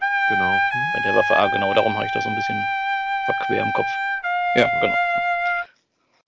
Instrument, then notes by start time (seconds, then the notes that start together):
trumpet
0.00 G5
0.71 G#5
1.43 G5
4.23 F5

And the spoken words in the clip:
genau. Hm? Bei der Waffe, ah, genau, darum habe ich das so ein bisschen verquer im Kopf. Ja, ja. genau.